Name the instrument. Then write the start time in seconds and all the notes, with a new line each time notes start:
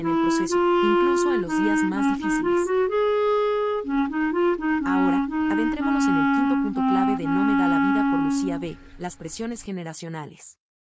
clarinet
0.00 E4
0.48 F4
1.44 D#4
1.92 C#4
2.19 D#4
2.42 F4
2.64 F#4
2.88 G#4
3.84 C#4
4.08 D#4
4.32 F4
4.57 D#4
4.80 C#4
5.27 D#4
5.76 C#4
6.71 C4
7.20 C#4